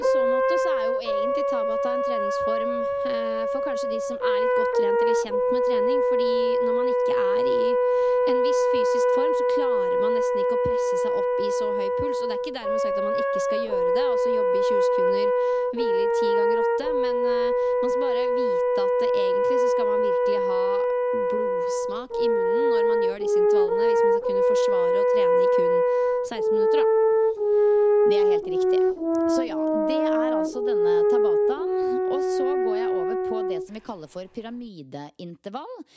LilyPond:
\new Staff \with { instrumentName = "horn" } { \time 4/4 \tempo 4 = 57 c''4 cis''2. | b'8 ais'8 b'2.~ | b'1 | cis''4 b'2 ais'4 |
b'1~ | b'4 ais'4 gis'8 ais'8 b'4~ | b'4 a'4 gis'4 fis'8 e'8 | dis'4 gis'4 fis'2 | }